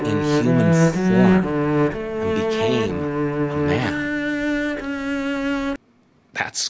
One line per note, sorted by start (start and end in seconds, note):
0.00 0.45 D3
0.45 0.93 E3
0.94 1.43 F#3
1.43 1.91 D3
1.93 2.88 A3
2.88 3.80 D3
3.80 4.77 D4
4.79 5.76 C#4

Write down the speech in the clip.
in human form and became a man. That's